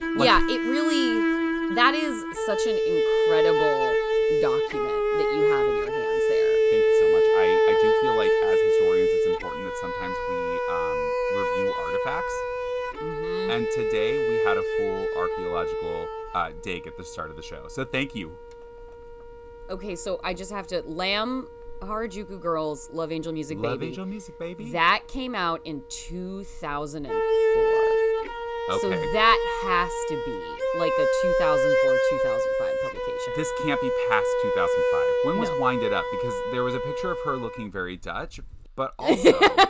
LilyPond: \new Staff \with { instrumentName = "violin" } { \time 4/4 \tempo 4 = 51 e'2 a'2 | gis'4 a'2. | b'2. a'4~ | a'2 ais'2~ |
ais'1~ | ais'2. a'4 | ais'2 c''2 | b'1 | }